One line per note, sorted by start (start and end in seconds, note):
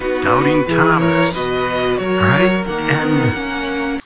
0.00 0.66 B3
0.00 0.62 D#4
0.00 0.67 F#4
0.00 0.98 B4
0.67 1.34 E3
0.67 1.33 E4
0.67 0.99 G#4
0.98 1.32 A#4
0.98 1.31 C#5
1.32 1.98 B2
1.32 2.67 F#4
1.32 1.99 B4
1.32 1.97 D#5
1.97 2.65 F#3
1.97 4.00 A#4
1.97 2.64 C#5
2.66 3.32 D#3
2.66 2.99 A#3
2.66 3.99 F#5
2.99 3.32 B3
3.32 3.99 A#3
3.32 4.00 C#4